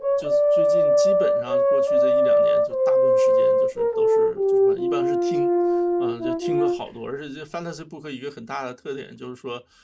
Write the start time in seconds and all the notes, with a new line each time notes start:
0.00 C#5
0.23 D5
1.47 C#5
1.87 D5
2.70 C5
3.76 A#4
3.93 A4
4.35 G4
4.77 F4
6.19 E4
6.40 F4